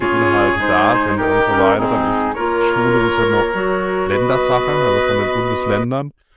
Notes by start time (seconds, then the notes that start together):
0.00 C#3 F4 G#4 C#5
0.56 G#3 D#4 C5
1.17 D#3 G4 A#4
1.49 C#4
1.75 G#2 C4 D#4 G#4
2.33 A#3 F4 A#4 C#5
3.53 F#3 F#4
4.09 B3 B4 D#5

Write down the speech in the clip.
die Inhalte da sind und so weiter, dann ist Schule ist ja noch Ländersache, also von den Bundesländern.